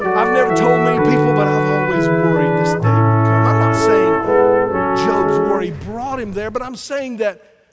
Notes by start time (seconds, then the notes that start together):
0.00 F#3 F#4 A4 D5
0.48 E3 E5
0.97 D3 B4
1.89 E3 E4 G#4
2.33 D4
2.80 A2 C#4 E4 A4
3.76 A3
4.24 G#3 B3
4.69 F#3 C#4 F#4
5.21 G#3